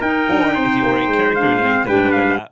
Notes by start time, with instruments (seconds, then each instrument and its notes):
0.00 tuba D#4, clarinet D#4, trumpet A#4 G5
0.29 tuba D4
0.54 tuba C4, trumpet C5
0.82 tuba A#3
1.06 tuba G#3
1.34 clarinet D4, trumpet F5
1.60 clarinet C4
1.85 tuba G3, clarinet D4, trumpet B4 G5
2.11 trumpet F5